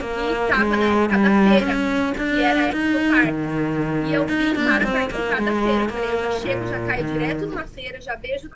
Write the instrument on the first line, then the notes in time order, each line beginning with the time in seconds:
cello
0.00 A#3
0.56 G#3
1.09 G3
1.59 C#4
2.17 D4
2.72 D#4
3.24 D#3
4.28 D#4
4.55 D4
4.83 C4
5.10 A#3
5.37 G#3
5.89 A#3
6.43 A#2
6.98 D#3